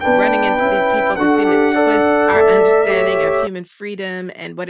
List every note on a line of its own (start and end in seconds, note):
0.00 0.61 B3
0.00 0.58 D4
0.00 1.17 B4
0.00 1.15 G5
0.58 1.17 C#4
0.58 1.16 E4
1.16 2.32 D4
1.16 1.46 F#4
1.16 1.74 A4
1.16 2.31 F#5
1.46 1.75 G4
1.74 2.88 A4
1.74 2.89 D5
2.32 3.47 A3
2.32 3.47 E5
2.88 3.46 G4
2.88 3.47 C#5